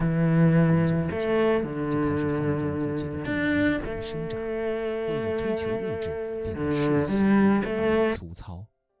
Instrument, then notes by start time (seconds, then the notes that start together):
cello
0.00 E3
1.10 A3
1.63 D3
3.25 D4
3.84 A3
6.54 D3
7.08 G3
7.64 A3